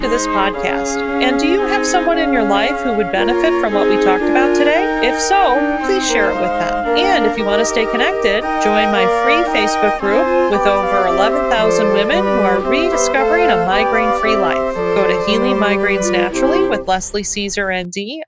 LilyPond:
<<
  \new Staff \with { instrumentName = "flute" } { \time 4/4 \tempo 4 = 114 c''4 f''2 gis''4 | f''2 cis''4 gis''4~ | gis''4 g''2. | f''2 dis''2 |
g''4 f''4 g''4 gis''4 | g''8 f''8 e''4 d''2 | e''4 f''4 g''8 f''8 e''4 | d''2. c''4 | }
  \new Staff \with { instrumentName = "viola" } { \time 4/4 gis'1~ | gis'2 ais'4 gis'4 | ais'2. c''4~ | c''4 ais'2. |
dis''4 d''4 dis''4 c''4 | d''4. c''4. b'4 | c''2 d''4. c''8~ | c''2 b'4 g'4 | }
  \new Staff \with { instrumentName = "viola" } { \time 4/4 dis'4 cis'2 dis'4 | cis'2 f'4 dis'4 | f'4 dis'2.~ | dis'4 d'4 g'2 |
ais'2. dis'8 f'8 | g'2 a'4 g'4~ | g'4 a'4 g'2 | a'4 g'4. f'8 e'4 | }
  \new Staff \with { instrumentName = "bassoon" } { \time 4/4 gis4 cis4 cis'4 c'4 | cis'2 ais4 c'4 | d'4 dis'4. d'8 c'8 ais8 | gis4 ais4 dis2 |
dis'4 ais4 dis'4 c'4 | b4 c'4 f4 g4 | c'8 b8 a4 b4 c'4 | f4 g2 c4 | }
>>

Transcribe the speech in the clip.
to this podcast. And do you have someone in your life who would benefit from what we talked about today? If so, please share it with them. And if you want to stay connected, join my free Facebook group with over 11,000 women who are rediscovering a migraine free life. Go to Healing Migraines Naturally with Leslie Caesar ND